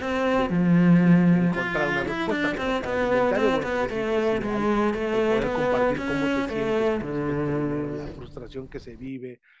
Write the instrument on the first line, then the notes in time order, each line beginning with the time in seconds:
cello
0.00 C4
0.49 F3
1.53 F4
2.08 E4
2.30 D4
2.57 C4
2.84 B3
3.35 C4
3.63 B3
3.89 A3
4.42 G#3
4.94 A3
5.42 B3
5.97 C#4
6.48 A3
7.01 D3